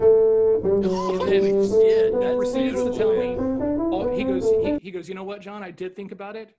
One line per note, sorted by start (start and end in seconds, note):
0.00 0.59 A3
0.63 0.82 G3
0.82 1.24 F#3
1.27 1.69 G3
1.69 2.11 A3
2.12 2.53 B3
2.53 2.73 C4
2.73 2.94 B3
2.96 3.15 A3
3.15 3.36 B3
3.37 3.58 C4
3.59 3.77 D4
3.77 3.98 E4
4.00 4.19 B3
4.19 4.40 C4
4.41 4.62 A3
4.64 4.78 D4